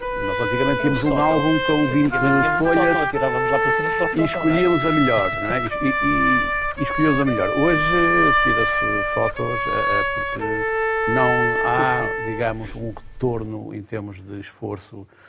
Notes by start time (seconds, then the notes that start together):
0.00 B4
1.04 C5
2.10 F4
2.63 G4
3.13 A4
4.17 E5
5.70 D5
6.76 C#5
7.25 D5
9.35 C#5
10.39 A4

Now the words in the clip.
Nós antigamente tínhamos um álbum com 20 folhas sótão, atirávamos lá para cima para o sótão, e escolhíamos é? a melhor, não é? E, e, e escolhíamos a melhor. Hoje tira-se fotos uh, porque não há, digamos, um retorno em termos de esforço